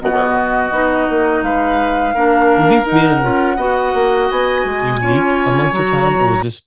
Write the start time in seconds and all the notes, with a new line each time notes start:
0.00 B2 B3 F#4 D#5
0.71 B3 D#4
1.09 A#3
1.42 G#3 B4 F5
2.14 A#3 D4 A#4
2.85 D#4 F#5
3.21 C#4 F4
3.56 B3 F#4 D#5
3.93 A#3
4.30 B3 G#5
4.64 G#3
5.00 C#4 F4 C#5
5.72 F#3 F#4 A#5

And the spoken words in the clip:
aware of. Were these men unique amongst their time, or was this